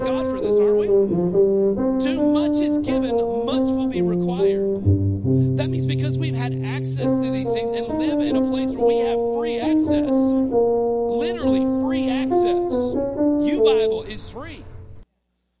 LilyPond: \new Staff \with { instrumentName = "tuba" } { \time 4/4 \tempo 4 = 137 c'4 gis4 g8 f8 g4 | c'4 d'4. c'8 ais4 | c'4 f4 g4 g,4 | c1 |
c'4 ais4 dis'8 d'8 c'4 | ais2 dis'8 d'8 c'4 | ais2 c'2 | f'4 b8 cis'8 d'4 a4 | }